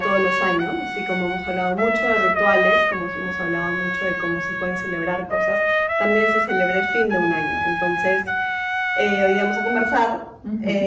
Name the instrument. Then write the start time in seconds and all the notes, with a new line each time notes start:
trumpet
0.00 C#5
0.59 F#5
1.77 E5
2.35 D#5
2.92 C#5
5.30 D#5
5.88 E5
6.47 F#5
7.09 G#5
8.26 F#5